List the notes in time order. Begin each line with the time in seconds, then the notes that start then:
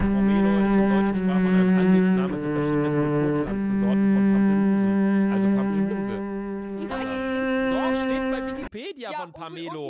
0.00 G3
1.13 F#3
2.31 D3
3.46 G3
6.89 C4